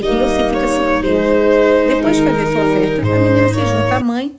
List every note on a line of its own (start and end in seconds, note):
0.00 1.00 G3
0.00 1.02 A#3
0.00 4.02 D#4
0.00 0.52 D#5
0.53 1.02 C#5
1.02 2.52 G#3
1.02 2.03 G#3
1.02 2.01 C5
2.01 3.00 D#3
2.01 3.01 A#4
2.52 3.00 G3
3.00 4.00 G#2
3.00 3.50 G#3
3.00 3.53 C5
3.51 4.01 A#3
3.51 4.02 C#5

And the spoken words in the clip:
ri ou se fica surpresa. Depois de fazer sua oferta, a menina se junta à mãe